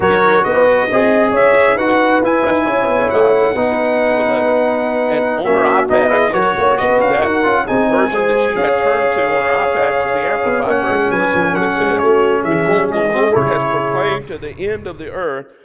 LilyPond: <<
  \new Staff \with { instrumentName = "trumpet" } { \time 4/4 \tempo 4 = 135 cis''4 dis''2 e''4 | fis''4 gis''2 fis''4~ | fis''1~ | fis''16 e''4 dis''4 cis''4 dis''8 f''16~ |
f''16 fis''4 gis''2 f''8.~ | f''1 | fis''4 gis''4 fis''4 cis''4 | e''4 dis''4 cis''2 | }
  \new Staff \with { instrumentName = "horn" } { \time 4/4 ais'4 b'4 dis''4 cis''4 | b'2 cis''2 | b'1~ | b'16 fis'4. gis'8 ais'8 cis''8 b'8.~ |
b'16 ais'4 gis'8 ais'8 c''4 cis''8.~ | cis''1~ | cis''4 b'4 a'8 gis'8 fis'4 | gis'1 | }
  \new Staff \with { instrumentName = "trombone" } { \time 4/4 fis'2 gis'2 | fis'4 e'2. | dis'1~ | dis'16 cis'4 dis'8 e'8 fis'4.~ fis'16~ |
fis'8. f'8 dis'4 gis'4.~ gis'16~ | gis'1 | cis'1~ | cis'4. c'8 e'2 | }
  \new Staff \with { instrumentName = "tuba" } { \time 4/4 fis4 b4 c'4 cis'4 | dis'4 e'8 dis'8 cis'8 b8 a4 | b1~ | b16 ais4 b4 fis8 ais8 b8 cis'16~ |
cis'16 dis'8 cis'8 c'4 gis4 cis'8.~ | cis'2.~ cis'8 b8 | ais8 gis8 fis8 f8 fis8 gis8 a4 | e8 fis8 gis4 cis2 | }
>>